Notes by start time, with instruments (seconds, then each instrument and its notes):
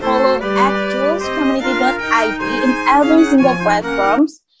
0.00 double bass A3, clarinet E4, trumpet A4, violin C5
0.20 clarinet F#4
0.40 double bass G3, clarinet G4, trumpet B4, violin D5
1.19 double bass C4, trumpet C5, violin D#5
1.59 double bass D4, clarinet F4, trumpet A#4, violin F5
1.98 double bass D#4, clarinet D#4, violin G5
2.39 double bass G#3, trumpet C5, violin G#5
2.99 double bass C#4, clarinet C#4, trumpet G#4, violin F5
3.17 clarinet D#4, violin F#5
3.37 double bass F3, clarinet F4, trumpet C#5, violin G#5
3.59 clarinet D#4, trumpet C5
3.81 double bass A#3, clarinet C#4, trumpet A#4, violin F#5
4.00 clarinet D#4